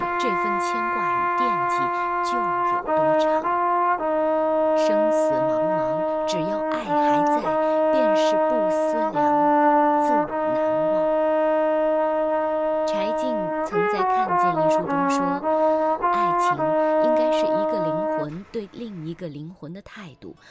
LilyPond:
\new Staff \with { instrumentName = "trombone" } { \time 4/4 \tempo 4 = 105 f'1~ | f'4 dis'4 f'4 dis'4~ | dis'1 | d'4 dis'2. |
d'2 dis'2~ | dis'1 | gis'8 fis'8 f'8 dis'8 cis'4 dis'4 | f'4 dis'2. | }